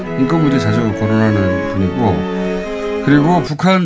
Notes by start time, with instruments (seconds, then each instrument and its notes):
0.00 cello E3, viola B3, violin G#4 E5
0.88 cello A3, viola C#4, violin E4 C#5
1.31 cello G#3
1.77 cello F#3, violin A4 D#5
2.62 cello G#3, viola C4, violin G#4
3.07 violin F#4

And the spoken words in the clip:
인권 문제 자주 거론하는 분이고 그리고 북한